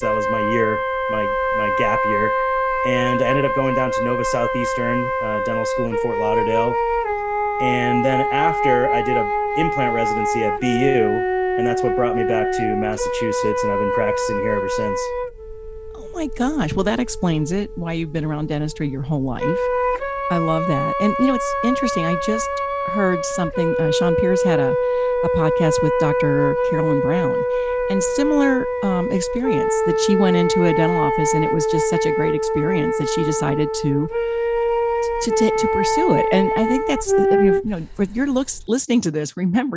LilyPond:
\new Staff \with { instrumentName = "flute" } { \time 4/4 \tempo 4 = 51 c''1~ | c''4 ais'4 gis'2~ | gis'4 fis'2 b'4~ | b'4 a'2.~ |
a'8 b'8 cis''2. | b'1~ | b'4 a'2.~ | a'4 ais'4 a'4. g'8 | }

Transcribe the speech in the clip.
That was my year, my my gap year and I ended up going down to Nova Southeastern uh, Dental School in Fort Lauderdale. And then after I did a implant residency at BU, and that's what brought me back to Massachusetts, and I've been practicing here ever since. Oh my gosh! Well, that explains it. Why you've been around dentistry your whole life. I love that. And you know, it's interesting. I just heard something. Uh, Sean Pierce had a a podcast with Dr. Carolyn Brown, and similar um, experience that she went into a dental office and it was just such a great experience that she decided to to to, to pursue it. And i think that's I mean, you know if you're looks listening to this remember